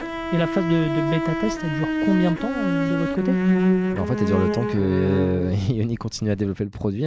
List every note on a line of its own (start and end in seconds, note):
0.00 1.56 E4
1.56 2.35 D#4
2.38 3.17 C#4
3.17 3.96 F#3
3.97 4.75 G#3
4.77 5.56 C#3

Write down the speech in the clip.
Et la phase de, bêta test, elle dure combien de temps euh, de votre côté? Bah, En fait, elle dure le temps que euh, Yoni continue à développer le produit.